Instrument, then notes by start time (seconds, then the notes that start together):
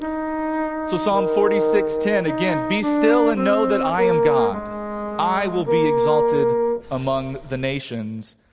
bassoon
0.00 D#4
1.11 D#3
2.25 D#4
2.81 D4
3.35 C4
3.96 A#3
4.51 G#3
5.65 A#3